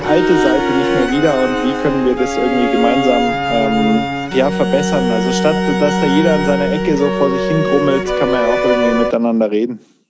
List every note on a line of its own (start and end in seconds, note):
0.00 0.56 D#4
0.00 0.54 F#4
0.00 1.09 A#4
0.00 2.15 F#5
0.56 1.09 C#4
0.56 1.10 F4
1.09 2.17 C4
1.09 2.17 D#4
1.09 4.29 G#4
2.15 3.24 C#4
2.15 7.00 C#4
2.15 4.28 F5
3.24 4.30 C#3
4.28 8.04 F#3
4.28 8.04 A#4
4.28 6.96 F#5
6.98 9.11 F#4
6.98 8.05 C#5
8.04 9.11 B3
8.04 9.11 B4
8.04 9.11 D5